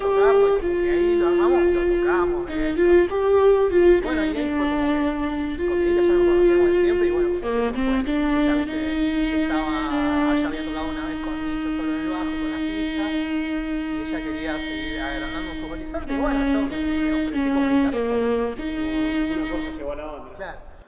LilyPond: \new Staff \with { instrumentName = "viola" } { \time 4/4 \tempo 4 = 97 g'4 f'2. | dis'8 f'8 g'4 f'8 dis'8 d'4~ | d'4 f'2. | ais8 c'8 d'4 dis'2 |
d'4 dis'2.~ | dis'1~ | dis'2 cis'4 dis'4 | cis'4 ais4 dis'2 | }